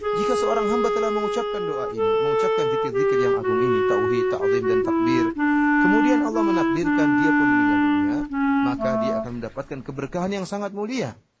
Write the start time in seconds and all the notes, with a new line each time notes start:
0.00 G#4
1.95 A4
2.91 G4
3.40 F#4
4.38 G4
4.60 F#4
4.83 E4
5.35 D4
6.30 E4
6.80 D4
8.28 C#4
8.76 A3